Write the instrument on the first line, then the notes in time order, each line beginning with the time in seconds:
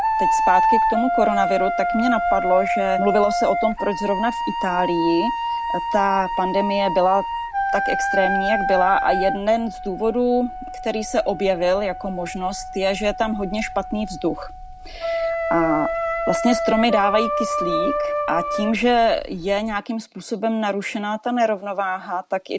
flute
0.00 A5
0.93 F5
3.76 A#5
7.51 G5
9.37 F#5
14.99 E5
16.87 D5